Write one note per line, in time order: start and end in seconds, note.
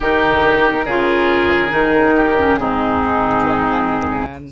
0.00 0.86 D#3
0.00 0.86 D#4
0.00 0.85 G4
0.00 2.55 A#4
0.85 1.72 C#3
0.85 1.69 F4
0.85 2.14 G#4
1.69 2.57 D#3
1.69 2.33 D#4
2.16 2.59 G4
2.37 2.58 C#4
2.55 4.26 G#2
2.55 4.26 C4
2.55 4.26 D#4
2.55 4.26 G#4